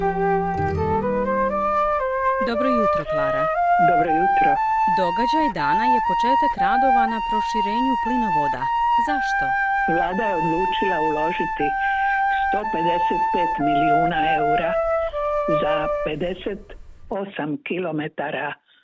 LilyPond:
\new Staff \with { instrumentName = "flute" } { \time 4/4 \tempo 4 = 119 g'4. a'8 b'8 c''8 d''4 | c''4 d''4 dis''4 f''4 | g''4 a''4 ais''4 a''4 | ais''4 g''4 ais''2 |
a''4 ais''4 g''2 | a''2. g''4~ | g''4 a''2 f''4 | g''8 f''8 e''4 d''2 | }